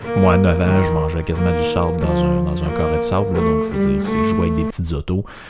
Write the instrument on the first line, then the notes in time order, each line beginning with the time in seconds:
double bass
0.04 A#3
0.68 D#3
1.36 A#3
2.02 F3
2.68 A#3
3.37 A3
3.72 G3
4.06 A3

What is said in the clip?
moi à 9 ans, je mangeais quasiment du sable dans un, dans carré de sable, donc je veux dire, c'est jouer avec des petites autos.